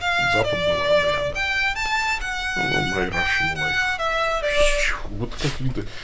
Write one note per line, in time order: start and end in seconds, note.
0.00 0.43 F5
0.43 1.32 D5
1.35 1.75 G5
1.75 2.19 A5
2.20 3.09 F#5
3.12 3.55 G5
3.55 3.98 F#5
3.98 4.42 E5
4.42 4.86 D5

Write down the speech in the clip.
западного обряда. My Russian Life вот какие-то...